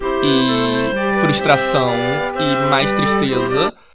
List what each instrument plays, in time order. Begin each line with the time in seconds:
0.00 cello C4, saxophone E4, clarinet G4, oboe C5
0.22 cello B3
0.45 cello A3, clarinet A4
0.71 clarinet C5
0.90 cello G3, saxophone G4, oboe D5
1.15 clarinet B4
1.37 cello C4, clarinet C5, oboe E5
1.85 cello B3, clarinet D5, oboe F5
2.34 cello C4, clarinet C5, oboe E5
2.78 cello G3, clarinet B4, oboe D5
3.02 clarinet A4
3.27 cello C4, saxophone E4, clarinet G4, oboe C5
3.49 cello A#3, saxophone D4, oboe D5